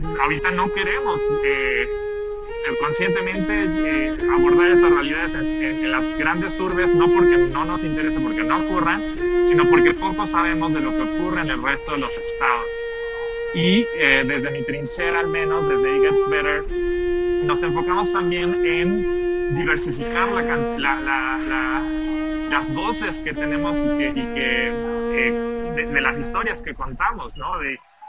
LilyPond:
\new Staff \with { instrumentName = "viola" } { \time 4/4 \tempo 4 = 72 gis'2. ais'4 | dis'4 f'4 dis'2 | f'4 dis'2 f'4 | dis'2 ais'2~ |
ais'2 g'2 | f'1 | ais4 dis'2. | d'4 ais2. | }